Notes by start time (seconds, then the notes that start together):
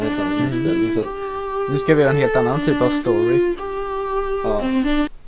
0.00 D4
0.51 E4
1.03 G4
2.04 A4
2.53 D4
3.04 F4
3.58 G4
4.59 C4
4.83 D4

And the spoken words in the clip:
helt annan Mm. inställning. Så att, Nu ska vi göra en helt annan typ av story. Ja.